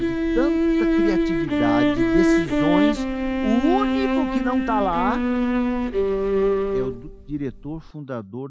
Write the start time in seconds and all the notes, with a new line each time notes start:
0.00 E4
1.49 D4
1.96 E4
2.50 D4
2.95 C4
4.94 B3
5.92 G3